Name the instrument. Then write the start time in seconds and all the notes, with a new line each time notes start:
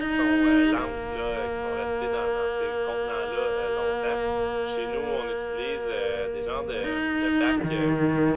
cello
0.00 D#4
0.78 A#3
6.84 D#4
7.63 D#3